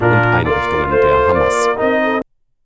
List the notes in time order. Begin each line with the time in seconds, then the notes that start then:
0.00 A#2 D4 F4 A#4
0.44 A#3 F4 A#4 D5
0.89 A3 C5
1.34 A#3 D5
1.58 A#4
1.76 C4 D#4 D#5
2.03 A4